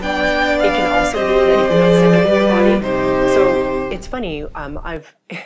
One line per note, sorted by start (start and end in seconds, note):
0.00 1.12 B3
0.00 1.14 D4
0.00 1.13 D5
0.00 0.58 G5
0.59 1.13 F5
1.13 1.69 C4
1.13 1.68 G4
1.13 2.25 C5
1.13 1.69 D#5
1.68 2.25 F3
1.68 2.25 G#4
1.68 2.81 D5
2.25 2.81 G3
2.25 2.52 G4
2.25 2.81 B4
2.52 2.80 F4
2.80 3.94 C3
2.80 3.92 D#4
2.80 3.97 G4
2.80 3.94 C5